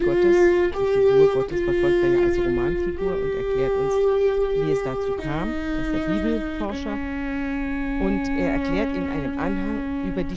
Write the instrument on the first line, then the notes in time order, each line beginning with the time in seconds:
viola
0.00 F4
0.73 G4
1.50 F4
2.98 G4
5.19 D#4
6.70 C#4